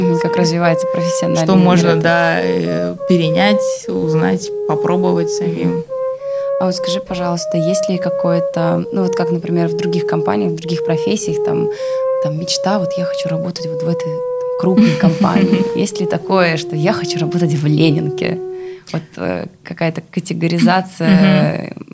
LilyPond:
\new Staff \with { instrumentName = "horn" } { \time 4/4 \tempo 4 = 102 ais'4 c''4. ais'8 gis'8 cis''8 | ais'8 dis''8 cis''8 c''4 ais'4 gis'8~ | gis'4. ais'8 c''8 cis''4 c''8 | cis''8 dis''4 cis''4 c''8 ais'4 |
gis'2 ais'4 gis'4 | c''4 cis''2 b'4~ | b'2 ais'4 gis'8 fis'8 | f'2 fis'2 | }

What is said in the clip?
Угу, как развивается профессионально. Что можно, да, э, перенять, узнать, попробовать самим. Угу. А вот скажи, пожалуйста, есть ли какое-то, ну вот как, например, в других компаниях, в других профессиях, там там мечта, вот я хочу работать вот в этой там, крупной компании. Есть ли такое, что я хочу работать в Ленинке? Вот э, какая-то категоризация